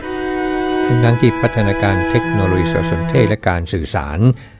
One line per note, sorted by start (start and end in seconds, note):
0.00 1.11 D#4
0.00 1.14 F#4
0.00 3.32 B4
0.00 1.08 F#5
1.08 2.22 E4
1.08 3.31 G#5
1.16 3.32 E4
2.22 3.32 E3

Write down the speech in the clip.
ทั้งทั้งที่พัฒนาการเทคโนโลยีสารสนเทศและการสื่อสาร